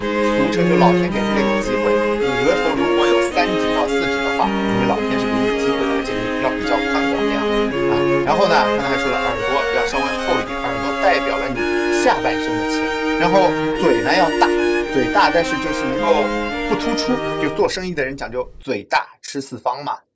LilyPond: <<
  \new Staff \with { instrumentName = "violin" } { \time 4/4 \tempo 4 = 109 c''4 cis''4 dis''8 cis''8 c''4 | f''4 cis''4 dis''4 f''4 | dis''1 | f''4 dis''4 cis''4 dis''4 |
f''4 fis''4 gis''8 fis''8 f''4~ | f''4 gis''4 g''2~ | g''4 ais''4. gis''8 g''4~ | g''4 f''4. dis''4. | }
  \new Staff \with { instrumentName = "violin" } { \time 4/4 gis'2 ais'4 gis'4~ | gis'4 ais'4 gis'2 | ais'4 gis'4. g'8 gis'4~ | gis'2. c''4 |
cis''2 dis''4 cis''4~ | cis''4 ais'2.~ | ais'1 | c''2 ais'2 | }
  \new Staff \with { instrumentName = "viola" } { \time 4/4 dis'4 f'4 dis'2 | cis'8 dis'16 cis'16 f'4 dis'4 cis'4~ | cis'4 c'4 cis'4 dis'4~ | dis'8 cis'4 c'8 f'4 gis'4~ |
gis'4 ais'4 gis'2~ | gis'4 f'4 dis'2~ | dis'4 f'8 dis'8 f'4 dis'4~ | dis'2 d'4 g'4 | }
  \new Staff \with { instrumentName = "cello" } { \time 4/4 gis4 f4 g4 gis4 | cis'8 c'8 ais4 c'4 cis'4 | g4 gis4 ais4 c'4 | cis'4 gis4 cis4 gis4 |
cis'8 c'8 ais4 c'4 cis'4~ | cis'4 d'4 dis'2 | dis4 d'2 dis'8 d'8 | c'8 ais8 gis4 ais4 dis4 | }
>>